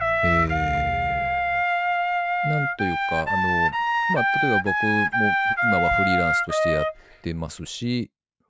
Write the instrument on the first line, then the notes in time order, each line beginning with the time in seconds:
trumpet
0.00 E5
0.49 F5
2.78 G5
3.25 A5
3.72 A#5
4.16 G5
4.64 G#5
5.11 G5
5.56 F5
6.49 D#5